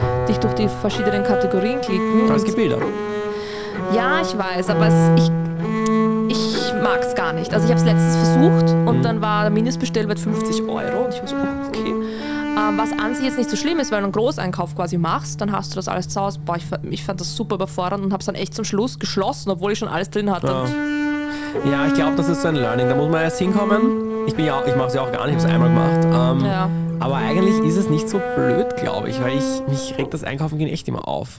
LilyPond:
\new Staff \with { instrumentName = "double bass" } { \time 4/4 \tempo 4 = 64 b,4 b4 a4 gis4 | fis4 e4 a4 b4 | e2. a8 b8 | cis'8 a8 d'2 d4~ |
d1~ | d2 d'4 cis'4 | b4 a4 b4 e4~ | e4 a4 b4 c'4 | }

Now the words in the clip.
dich durch die verschiedenen Kategorien klicken. Es gibt Bilder. Ja, ich weiß, aber es, ich, ich mag es gar nicht. Also ich habe es letztens versucht und dann war der Mindestbestellwert 50 Euro und ich war so, oh, okay. Ähm, was an sich jetzt nicht so schlimm ist, weil du einen Großeinkauf quasi machst, dann hast du das alles zu Hause. Boah, ich, ich fand das super überfordernd und habe es dann echt zum Schluss geschlossen, obwohl ich schon alles drin hatte. Ja. Ja, ich glaube, das ist so ein Learning. Da muss man erst hinkommen. Ich bin ja auch, ich mache es ja auch gar nicht, ich habe es einmal gemacht. Ähm, Ja. Aber eigentlich ist es nicht so blöd, glaube ich, weil ich mich regt das Einkaufen gehen echt immer auf.